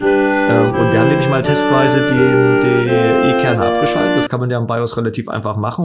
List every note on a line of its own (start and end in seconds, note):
0.00 0.72 G3
0.00 0.70 D4
0.00 1.43 G4
0.00 0.73 B4
0.70 1.43 E3
0.70 1.41 E4
0.70 1.43 C5
1.43 2.15 F#3
1.43 2.85 D4
1.43 2.14 A4
1.43 2.14 D5
2.14 2.87 G3
2.14 2.83 G4
2.14 2.86 A#4
2.83 3.57 A3
2.83 3.55 C4
2.83 4.26 F4
2.83 3.57 C5
3.55 3.91 A#3
3.55 4.27 A#3
3.55 4.27 D5
3.93 4.27 D4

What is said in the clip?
Ähm, und wir haben nämlich mal testweise den, die E-Kerne abgeschaltet. Das kann man ja im BIOS relativ einfach machen.